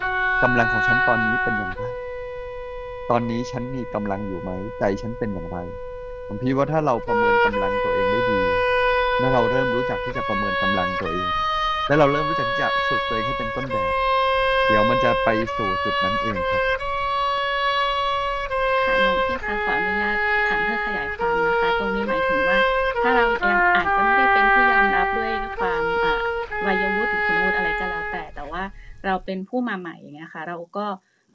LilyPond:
\new Staff \with { instrumentName = "oboe" } { \time 4/4 \tempo 4 = 68 fis'2 b'2~ | b'1 | ais'8 b'2. cis''8~ | cis''8 dis''4 cis''2 c''8~ |
c''4. cis''4 c''8 cis''4~ | cis''4 c''4 gis'2 | ais'4 c''4 ais'8 f'8 g'4~ | g'4 ais'4 gis'2 | }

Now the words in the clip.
กำลังของฉันตอนนี้เป็นอย่างไรตอนนี้ฉันมีกำลังอยู่ไหม ใจฉันเป็นอย่างไรผมพี่ว่าถ้าเราประเมินกำลังตัวเองได้ดีแล้วเราเริ่มรู้จักที่จะประเมินกำลังตัวเองแล้วเราเริ่มรู้จักที่จะฝึกตัวเองให้เป็นต้นแบบเดี๋ยวมันจะไปสู่จุดนั้นเองครับค่ะหลวงพี่คะขออนุญาตถามเพื่อขยายความนะคะ ตรงนี้หมายถึงว่าถ้าเรายังอาจจะไม่ได้เป็นที่ยอมรับด้วยความอ่าวัยวุฒิหรือคุณวุฒิอะไรก็แล้วแต่ แต่ว่าเราเป็นผู้มาใหม่อย่างเงี้ยค่ะ เราก็